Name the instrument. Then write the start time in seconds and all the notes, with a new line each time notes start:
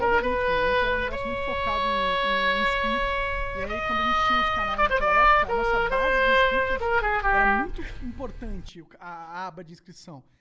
oboe
0.00 A#4
0.22 B4
1.11 C#5
3.68 D#5
4.77 D5
4.89 C5
5.00 D5
5.48 A#4
5.90 C5
6.80 A#4
7.01 G#4
7.22 G4